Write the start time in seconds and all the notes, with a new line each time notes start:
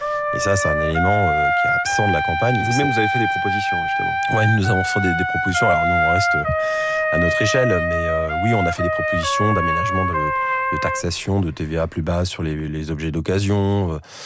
0.00 D5
0.94 F5
1.85 G5
4.63 F#5
5.53 F5
6.44 D#5
8.28 F5
8.77 D#5
9.22 C#5
10.13 C5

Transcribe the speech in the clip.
Et ça, c'est un élément euh, qui est absent de la campagne. Vous-même, vous avez fait des propositions, justement. Oui, nous avons fait des, des, propositions. Alors nous, on reste euh, à notre échelle, mais euh, oui, on a fait des propositions d'aménagement de, de, taxation de TVA plus bas sur les, les objets d'occasion,